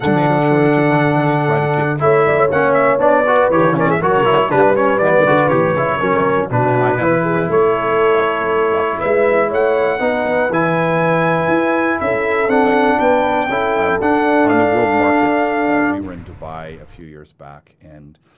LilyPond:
<<
  \new Staff \with { instrumentName = "trumpet" } { \time 4/4 \tempo 4 = 120 fis''1 | e''4 fis''8 e''8 d''4 cis''8 d''16 e''16 | cis''4 b'8 cis''8 d''4 cis''4~ | cis''4 b'2 cis''4~ |
cis''2 e''4 fis''4~ | fis''4 gis''2. | e''4 fis''4 g''2 | fis''4 f''2. | }
  \new Staff \with { instrumentName = "horn" } { \time 4/4 a'1 | cis''8 d''16 cis''4.~ cis''16 b'4 ais'16 gis'16 | ais'4 b'2. | ais'4 fis'4 b'8 gis'8 a'4~ |
a'2 b'4 cis''4 | b'1 | a'2 b'4 a'4~ | a'1 | }
  \new Staff \with { instrumentName = "trombone" } { \time 4/4 d'1 | e'4 cis'4 d'8 fis'8 g'8 cis'8 | fis'8 e'8 d'8 cis'8 b8 fis'8 g'8 e'8 | cis'4 d'4 e'2~ |
e'1 | dis'4 e'2.~ | e'4 d'2 e'4 | d'1 | }
  \new Staff \with { instrumentName = "tuba" } { \time 4/4 d1 | a4 ais4 b4 e4 | fis4 g4. d8 e8 cis8 | fis4 b,4 e4 a4~ |
a2 gis4 a4 | b4 e2 e'4 | cis'4 c'4 b4 cis'4 | d'1 | }
>>